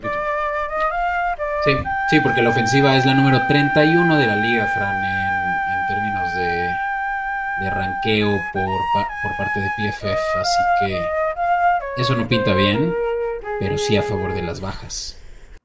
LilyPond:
\new Staff \with { instrumentName = "flute" } { \time 4/4 \tempo 4 = 132 d''4. dis''8 f''4 d''4 | g''1~ | g''1~ | g''1~ |
g''2 gis''8. g''16 ais''4 | gis''2 dis''4 f''4 | dis''4 f''4 cis''4 c''4 | ais'4. gis'2~ gis'8 | }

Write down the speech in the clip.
Pittsburgh. Sí, sí, porque la ofensiva es la número 31 de la liga, Fran, en, términos de, de ranqueo por, por parte de PFF. Así que eso no pinta bien, pero sí a favor de las bajas.